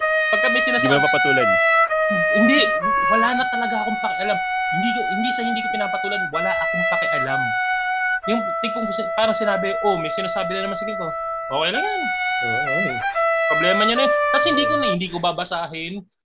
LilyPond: \new Staff \with { instrumentName = "trumpet" } { \time 4/4 \tempo 4 = 128 dis''2 fis''4 e''4 | dis''2 cis''4 fis''4~ | fis''1~ | fis''4. e''2 fis''8~ |
fis''4. e''2~ e''8~ | e''1~ | e''4 fis''2 e''8 fis''16 g''16 | e''4.~ e''16 d''2~ d''16 | }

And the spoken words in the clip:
Pag kami Di sinasabi, ba papatulan? hindi wala na talaga akong pakialam. Hindi ko hindi sa hindi ko pinapatulan, wala akong pakialam. Yung tipong parang sinabi, oh, may sinasabi na naman sa ganito. Okay lang yan. Oo, eh. Problema niya na yun. Tapos hindi ko na hindi ko babasahin,